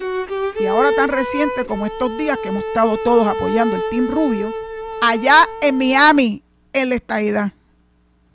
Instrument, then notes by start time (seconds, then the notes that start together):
violin
0.00 F#4
0.28 G4
0.55 A4
1.10 B4
1.70 A4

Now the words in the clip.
Y ahora tan reciente como estos días que hemos estado todos apoyando el Team Rubio, allá en Miami, en la estadidad.